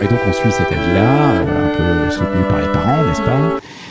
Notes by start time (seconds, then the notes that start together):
0.00 E4 G4 B4 G5
0.72 C#4 E4 A4
1.44 D4 F#5
2.15 G3 B4 E5
2.88 A3 C#4 A4
3.25 G4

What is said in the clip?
Et donc on suit cet avis-là, euh, un peu soutenu par les parents, n'est-ce mm. pas?